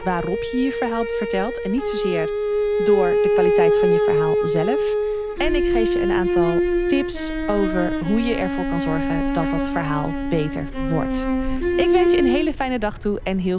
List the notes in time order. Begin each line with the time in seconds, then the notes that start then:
0.00 A#4
1.77 G#4
5.36 F4
7.14 D#4
8.03 C#4
10.73 C4
11.61 F4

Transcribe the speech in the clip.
waarop je je verhaal vertelt. En niet zozeer door de kwaliteit van je verhaal zelf. En ik geef je een aantal tips over hoe je ervoor kan zorgen dat dat verhaal beter wordt. Ik wens je een hele fijne dag toe en heel